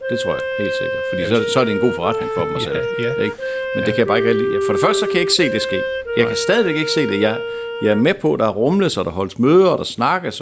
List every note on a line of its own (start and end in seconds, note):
0.00 1.34 C5
1.34 2.00 A#4
2.00 2.67 A4
2.67 3.34 A#4
3.38 4.04 C5
4.04 5.36 G4
5.36 6.04 C5
6.04 8.07 A#4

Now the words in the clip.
Det tror jeg helt sikkert. Fordi så, så er det en god forretning for dem at Ja, sælge. ja. Ikke? Men det kan jeg bare ikke rigtig... ja, For det første, så kan jeg ikke se det ske. Jeg kan stadigvæk ikke se det. Jeg, jeg er med på, at der er rumles, og der holdes møder, og der snakkes,